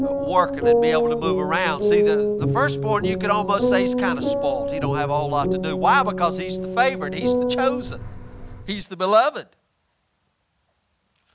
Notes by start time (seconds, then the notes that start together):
0.00 C#4
0.62 A#3
1.22 F#3
1.79 G#3
2.40 C#3
3.01 F#3
3.58 B3
4.22 C#4
4.82 C#3
5.43 F#3
7.21 B3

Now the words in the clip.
uh, working and be able to move around. See, the, the firstborn, you could almost say he's kind of spoiled. He don't have a whole lot to do. Why? Because he's the favorite. He's the chosen. He's the beloved.